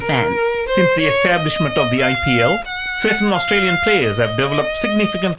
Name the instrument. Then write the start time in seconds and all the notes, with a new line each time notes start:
violin
0.00 A#4
0.66 C5
0.98 C#5
1.35 D#5
1.97 F5
2.65 F#5
3.34 F5
4.02 D#5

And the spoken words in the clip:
fans. Since the establishment of the IPL, certain Australian players have developed significant